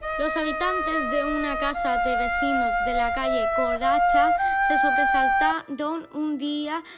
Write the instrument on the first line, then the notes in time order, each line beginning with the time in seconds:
flute
0.01 D#5
1.73 F5
3.20 E5
3.80 F5
4.37 G5